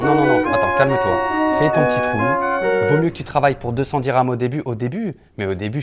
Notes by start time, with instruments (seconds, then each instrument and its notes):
0.00 tuba D#4, trombone F#4, horn A#4, trumpet F#5
0.22 horn F#4, trombone B4
0.44 tuba C#4, trombone F4, horn C#5, trumpet G#5
0.86 tuba F#4, trombone F#4, trumpet A#5
1.09 tuba F4
1.29 tuba D#4, horn D#5
1.51 tuba C#4
1.72 tuba B3, trumpet G#5
2.17 tuba C#4, trombone F4, horn C#5
2.40 trumpet F#5
2.60 tuba F#3, trombone A#4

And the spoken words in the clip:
non, non, non, attends, calme-toi, fais ton petit trou, vaut mieux que tu travailles pour 200 dirhams au début, au début, mais au début